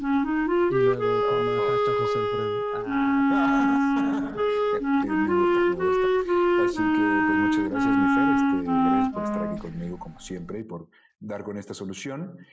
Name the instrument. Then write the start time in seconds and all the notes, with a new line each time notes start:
clarinet
0.00 C#4
0.24 D#4
0.46 F4
0.70 G4
0.97 G#4
2.86 C#4
4.34 G#4
4.80 C#4
5.06 D#4
5.27 F4
5.76 F#4
6.24 F4
6.72 D#4
7.69 C#4
8.63 C4
9.10 G#3